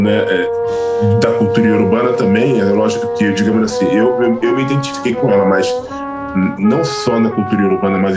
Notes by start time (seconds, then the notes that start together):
0.00 A#3
3.67 B3
4.42 C#4
5.12 B3
5.88 C#4
6.63 G#4
7.30 F#4